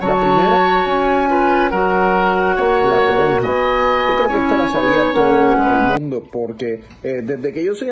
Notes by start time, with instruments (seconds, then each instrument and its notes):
0.00 bassoon F#3, clarinet F#4, oboe C#5, flute A5
0.85 bassoon C#4, flute G#5
1.27 clarinet F4, oboe B4
1.69 bassoon F#3, clarinet F#4, oboe A#4, flute F#5
2.55 bassoon A#3, oboe C#5
3.42 bassoon B3, oboe D#5, flute G#5
4.28 bassoon C#4, clarinet E4, oboe C#5
4.70 bassoon B3, clarinet D#4
5.12 bassoon A#3, clarinet C#4, flute F#5
5.57 bassoon G#3, oboe B4